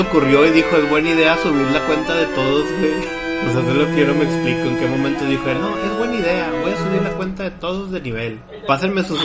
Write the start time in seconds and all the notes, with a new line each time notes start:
0.00 A3 A4 C5 E5
0.48 D4 F#5
0.64 D#4
1.01 E4 G4 B4 G5
1.51 C4 E5 A5
2.03 D4 F#4 D5
2.30 C5
2.54 D#4 B4 A#5
3.04 E4 G5
3.54 E3 G#5
4.68 E4
4.96 D#4
5.22 C#4 C#5
5.45 B3
5.72 A3 F#5
6.24 B3 D#4 B4
6.50 E5
6.74 E3 G#4